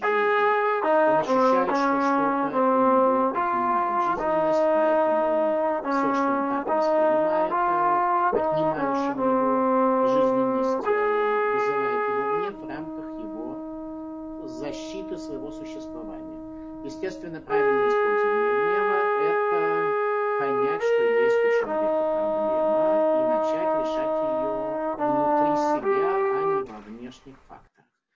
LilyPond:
\new Staff \with { instrumentName = "trombone" } { \time 4/4 \tempo 4 = 72 gis'4 dis'8 c'8 cis'4 c'4 | f'4 dis'2 cis'4 | dis'4 f'4 dis'8 cis'8 c'4~ | c'4 gis'2 dis'4~ |
dis'1~ | dis'4 gis'2.~ | gis'4 ais'4 dis'2~ | dis'2 d'4 g'4 | }